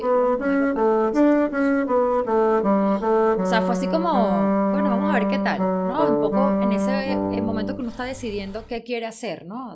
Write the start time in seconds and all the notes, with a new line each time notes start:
0.00 B3
0.39 C#4
0.75 A3
1.12 D4
1.51 C#4
1.86 B3
2.25 A3
2.62 G3
3.00 A3
3.36 F#3
4.11 G3
5.57 F#3
5.96 D3
6.30 G3
7.04 G2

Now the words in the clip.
Yo le digo a mi mamá y papá, yo quiero hacer este curso. O sea, fue así como, bueno, vamos a ver qué tal, ¿no? Un poco en ese eh, momento que uno está decidiendo qué quiere hacer, ¿no?